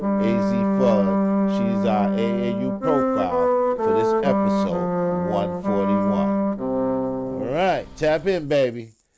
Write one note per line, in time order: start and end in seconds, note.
0.00 2.80 G3
2.80 3.26 C4
3.28 3.75 B3
3.77 4.22 A3
4.22 4.68 G3
4.68 5.62 F3
5.62 6.56 G3
6.56 7.50 C3